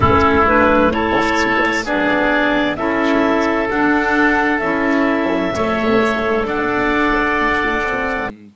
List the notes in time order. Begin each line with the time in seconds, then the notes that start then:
0.00 A3 C#4 E4 A4
0.47 D4 B4
0.90 E4 A4 C#5
1.84 B3 D4 G#4 D5
2.75 C#4 E4 A4 E5
3.68 D4 F#5
4.58 C#4 E4 E5
5.53 A3 A4 C#5
6.45 D4 D5 F#5
7.83 C4